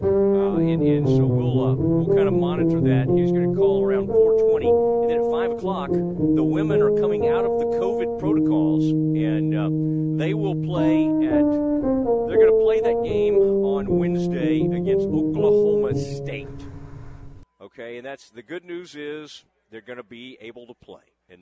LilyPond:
\new Staff \with { instrumentName = "tuba" } { \time 4/4 \tempo 4 = 117 g4 e8 d8 c8 b,8 c8 e8 | g8 f8 e8 c8 f4 g4 | a4 ais2 fis8 f8 | dis4 gis4 ais2 |
dis1~ | dis4 dis'4 d'4 c'8 ais8 | a4 ais8 gis8 g4 f4 | dis8 f8 g8 dis8 gis4 cis4 | }